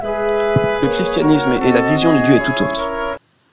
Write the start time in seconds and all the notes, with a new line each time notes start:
0.00 G#3 G#4 B4 E5
0.81 A#3 C#5
1.20 F#4 A#4
1.58 C4 A4 D#5
2.00 G#4
2.36 C#4 E4 C#5
2.77 A#4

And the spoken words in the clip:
le christianisme et la vision de Dieu est tout autre.